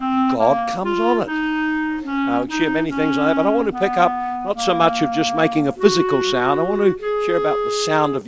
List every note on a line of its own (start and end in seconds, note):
0.00 0.37 C4
0.37 0.78 A#3
0.82 1.23 F4
1.24 2.03 D#4
2.03 2.44 C#4
2.47 2.87 D#4
2.87 3.69 C#4
3.70 4.52 B3
4.54 5.76 A#3
5.76 6.99 F#4
6.99 8.21 G#4